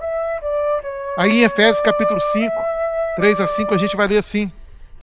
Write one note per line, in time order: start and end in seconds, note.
0.00 0.40 E5
0.41 0.81 D5
0.82 1.61 C#5
1.61 2.39 D5
2.39 3.19 E5
3.19 3.99 D5